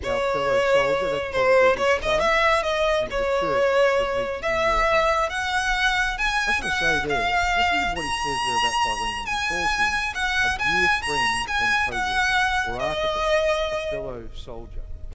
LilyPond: \new Staff \with { instrumentName = "violin" } { \time 4/4 \tempo 4 = 136 cis''2. c''4 | cis''8 dis''8 e''4 dis''4 cis''4~ | cis''2 e''2 | fis''2 gis''4 fis''4 |
f''2 ais''2~ | ais''4 gis''2 fis''4 | gis''4 ais''4 gis''4 fis''4~ | fis''4 dis''2. | }